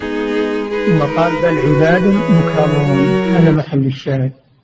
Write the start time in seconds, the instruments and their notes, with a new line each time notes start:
0.00 cello G#3, viola B3, violin D#4 G#4
0.68 viola D#4, violin G#4 B4
1.07 violin A#4
1.41 cello D#3, viola F#4, violin B4
2.10 cello E3, viola G#4, violin C#5
2.83 cello F#3, viola F#4, violin A#4
3.24 viola E4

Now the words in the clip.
ثم قال بل عباد مكرمون. هذا محل الشاهد.